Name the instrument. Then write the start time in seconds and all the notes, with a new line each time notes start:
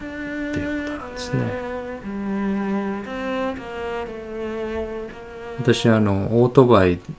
cello
0.00 D4
0.99 B3
2.03 G3
3.05 C4
3.57 A#3
4.07 A3
5.11 A#3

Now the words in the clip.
ていうことなんですね。私あのオートバイ